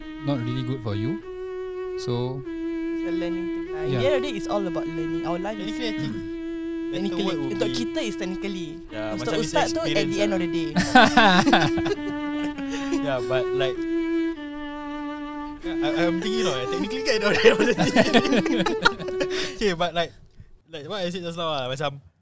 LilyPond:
\new Staff \with { instrumentName = "viola" } { \time 4/4 \tempo 4 = 98 dis'4. e'8 fis'2 | e'2 fis'4 e'4~ | e'4 dis'4 e'2~ | e'2~ e'8 dis'4 e'8~ |
e'4. d'4 e'4 d'8~ | d'8 cis'4 fis'4 e'4 d'8~ | d'4. e'4 fis'8 g'8 a'8~ | a'4 b'8 g'8 e'8 a'16 g'16 fis'4 | }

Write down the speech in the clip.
not really good for you so it's a learning thing lah. In Yeah. the end of the day, it's all about learning. Our life is Technically I think technically word would untuk be kita is technically. Ya, Untuk macam ustaz tu at the end lah. of the day. Yeah, but like yeah, I, I'm thinking, you know, technically kan dah ada Okay, but like like what I said just now lah, macam